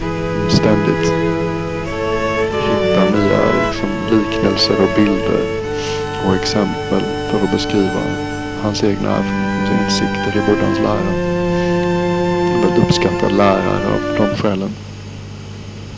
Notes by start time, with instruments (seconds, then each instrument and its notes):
0.00 cello E3, viola E4, violin G#4 B4
1.85 cello A3, violin A4 C#5
2.50 cello G#3, viola F#4, violin D5
2.82 cello F#3
3.11 cello G#3, viola E4, violin B4 E5
3.74 cello A3, violin A4 C#5
5.62 cello D3, viola D4, violin F#5
9.05 cello G3, violin B4 G5
10.31 cello C4, viola E4, violin C5
10.91 cello F3, viola F4
10.98 violin A5
13.13 cello F4
13.75 cello D4, violin D5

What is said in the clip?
Ständigt hitta nya liksom, liknelser och bilder och exempel för att beskriva hans egna insikter i Buddhas lära. En Väldigt uppskattad lärare av de skälen.